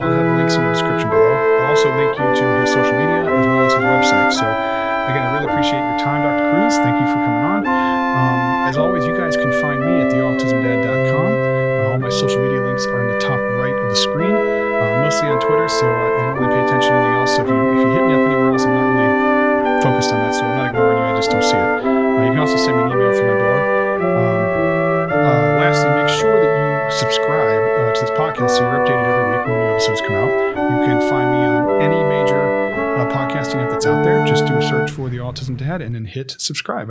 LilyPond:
<<
  \new Staff \with { instrumentName = "trumpet" } { \time 4/4 \tempo 4 = 55 b'4 c''4 d''4 e''8 f''8 | g''4 f''2 a''4 | d''4 e''2 d''4~ | d''4 e''4 c''4 d''4 |
e''4 d''4 g''4 f''4 | e''4 d''4 e''4 f''4 | e''2 d''4 e''4 | fis''4 e''2 fis''4 | }
  \new Staff \with { instrumentName = "horn" } { \time 4/4 gis'4 a'4 g'2 | a'1 | d''4. c''16 b'16 c''4 b'4~ | b'2 a'4 g'4~ |
g'2. a'4 | g'8 a'8 b'4 cis''4 d''4 | cis''2 b'4 a'8 g'8 | fis'4 b'4 a'2 | }
  \new Staff \with { instrumentName = "trombone" } { \time 4/4 e'2 d'4 c'8 d'8 | e'4 d'2 f'4 | g'1~ | g'4 e'2 d'4 |
c'4 d'2 c'8 d'8 | e'8 f'8 g'2 a'4~ | a'2 fis'4 e'4 | d'2 cis'4 a4 | }
  \new Staff \with { instrumentName = "tuba" } { \time 4/4 e4 a4 b4 c'4 | cis'4 d'2 c'4 | b4 c'4 c4 g4~ | g4 gis4 a4 b4 |
c'2 b4 a8 b8 | c'4 g4 f8 e8 d4 | a2 b4 cis'4 | d'4 g4 a4 d4 | }
>>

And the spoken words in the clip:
I'll have links in the description below. I'll also link you to his social media as well as his website. So, again, I really appreciate your time, Dr. Kruse. Thank you for coming on. Um, as always, you guys can find me at theautismdad.com. Uh, all my social media links are in the top right of the screen. Uh, mostly on Twitter, so I, I don't really pay attention to anything else. So if you if you hit me up anywhere else, I'm not really focused on that. So I'm not ignoring you. I just don't see it. Uh, you can also send me an email through my blog. Um, uh, lastly, make sure that you subscribe uh, to this podcast so you're updated every week when new episodes come out. You can find me on any major uh, podcasting app that's out there. Just do a search for the Autism Dad and then hit subscribe.